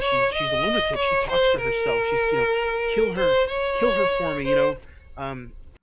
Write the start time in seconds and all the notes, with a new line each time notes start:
0.00 C#5
0.32 D#5
0.94 C#5
1.29 C5
1.57 A#4
3.16 C5
3.47 C#5
4.44 C5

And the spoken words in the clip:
She's she's a lunatic. She talks to herself. She's you know kill her kill her for me. You know um,